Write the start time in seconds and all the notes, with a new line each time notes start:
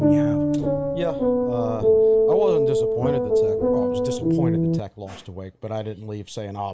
0.00 D4
0.62 C#4
1.19 B3
1.81 A3
3.01 B3
3.29 A3
3.60 B3
4.21 E3